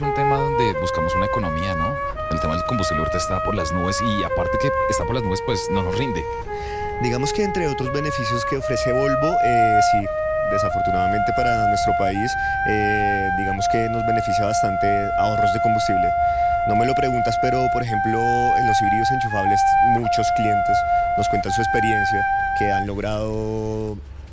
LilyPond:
\new Staff \with { instrumentName = "flute" } { \time 4/4 \tempo 4 = 84 gis'8 ais'8 c''4 cis''4 dis''4~ | dis''4 cis''4 c''4 ais'4~ | ais'4 gis'2 cis''4 | dis''4 f''4 dis''4 f''4~ |
f''4 g''2 f''4~ | f''1~ | f''4 g''2 gis''16 g''8. | f''2 g''2 | }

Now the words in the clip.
un tema donde buscamos una economía, ¿no? El tema del combustible ahorita está por las nubes y aparte que está por las nubes, pues no nos rinde. Digamos que entre otros beneficios que ofrece Volvo, eh, sí, desafortunadamente para nuestro país, eh, digamos que nos beneficia bastante ahorros de combustible. No me lo preguntas, pero por ejemplo en los híbridos enchufables muchos clientes nos cuentan su experiencia, que han logrado